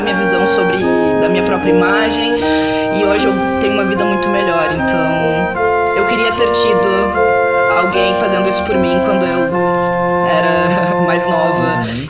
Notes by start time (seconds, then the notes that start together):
0.00 A#3 C#4 A#4 G5
0.79 C4 D#4 G#4 G#5
1.60 A#3 D4 A#4
2.39 D#4 G5
3.17 C4 G4 C5
3.95 F4 G#5
4.75 C4 D#4 G5
5.19 A#3
5.53 A3 F4 F5
6.35 A#3 A#4 D5
7.13 A3 C5 F5
7.91 A#3 D5 G5
8.71 C4 E4 C5
9.50 F3 F4 A5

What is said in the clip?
minha visão sobre a minha própria imagem, e hoje eu tenho uma vida muito melhor, então... Eu queria ter tido alguém fazendo isso por mim quando eu era mais nova uhum.